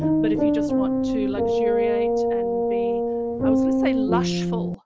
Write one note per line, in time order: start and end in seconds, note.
0.00 0.34 D#4
0.37 0.68 D4
0.68 1.36 C4
1.37 3.40 A#3
3.40 4.07 C4
4.07 4.74 F3